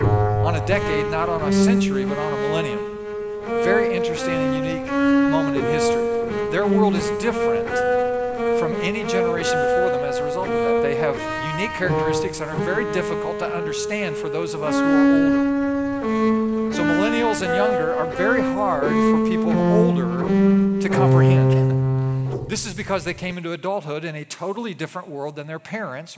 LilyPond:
\new Staff \with { instrumentName = "double bass" } { \time 4/4 \tempo 4 = 86 gis,4 gis4 g4 gis4~ | gis4 ais4 c'4 cis'4 | ais4 gis8 g8 gis8 ais8 b4 | ais8 gis8 ais8 b4. ais4 |
dis'4 dis4 gis2~ | gis4 cis'2 a4 | d'4 b4 c'4 a4 | f4 g4 c2 | }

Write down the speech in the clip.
on a decade, not on a century, but on a millennium. Very interesting and unique moment in history. Their world is different from any generation before them as a result of that. They have unique characteristics and are very difficult to understand for those of us who are older. So, millennials and younger are very hard for people older to comprehend. this is because they came into adulthood in a totally different world than their parents